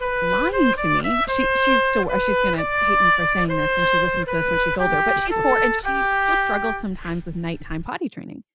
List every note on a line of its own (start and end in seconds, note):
0.00 0.52 B4
0.52 0.77 C5
0.77 1.03 D5
1.03 1.27 E5
1.27 2.05 C5
2.09 2.57 B4
2.57 3.47 D5
3.48 4.26 C5
4.26 4.78 B4
4.78 5.30 G4
5.30 5.81 A4
5.83 6.87 G4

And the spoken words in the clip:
lying to me. She she's still she's gonna hate me for saying this and she listens to this when she's older, but she's four and she still struggles sometimes with nighttime potty training.